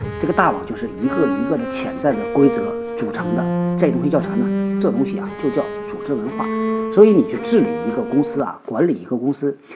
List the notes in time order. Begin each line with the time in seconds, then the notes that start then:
0.01 G#3
1.04 C#4
1.57 C4
2.12 A#3
3.17 F3
4.22 G3
5.27 G#3
6.30 A3
7.37 A#3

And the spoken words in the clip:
这个大网就是一个一个的潜在的规则组成的，这东西叫啥呢？这东西啊，就叫组织文化。所以你去治理一个公司啊，管理一个公司，